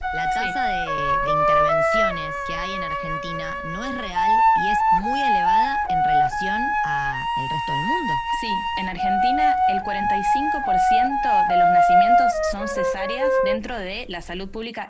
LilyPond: \new Staff \with { instrumentName = "flute" } { \time 4/4 \tempo 4 = 141 fis''2 cis''4 d''4 | e''4 cis''2.~ | cis''4.~ cis''16 a''4 gis''8 a''8 gis''16~ | gis''8. a''8 gis''8 fis''4 gis''4~ gis''16~ |
gis''8. ais''2.~ ais''16~ | ais''4 fis''2 gis''4~ | gis''4 fis''4 gis''4 f''4~ | f''4 dis''8 cis''8 c''8 cis''8 c''4 | }